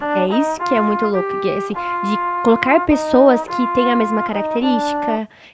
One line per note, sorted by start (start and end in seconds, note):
0.00 0.29 D4
0.30 0.59 D#4
0.59 1.13 F4
1.13 1.71 G4
1.75 2.89 F4
2.89 3.47 D#4
3.47 4.32 F4
4.32 4.61 D#4
4.62 5.19 D4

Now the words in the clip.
É isso que é muito louco, é, assim, de colocar pessoas que têm a mesma característica.